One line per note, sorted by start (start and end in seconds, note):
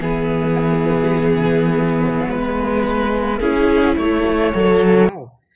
0.00 2.26 E3
0.00 3.41 B3
0.00 2.27 G#4
0.00 5.09 E5
2.27 3.40 G#3
2.27 3.39 B4
3.39 3.96 C#4
3.39 4.53 E4
3.39 3.95 G#4
3.96 4.53 A3
3.96 5.09 C#5
4.53 5.09 F#3
4.53 5.09 A4